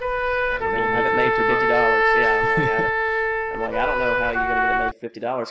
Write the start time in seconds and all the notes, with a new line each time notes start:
0.00 B4
0.60 A4
3.71 B4
4.33 F#4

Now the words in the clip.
Well, go, go have it made for fifty dollars. Yeah, I'm like I, I'm like I don't know how you're going to get it made for fifty dollars